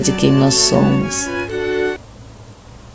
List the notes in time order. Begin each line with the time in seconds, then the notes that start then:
0.00 F#3 F#4 D5 A5
0.24 G#3
0.49 A3 C#5
0.76 B3
0.99 C#4 G#5
1.24 F4 B4
1.47 D4 F#4 A4 F#5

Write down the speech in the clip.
de quem nós somos,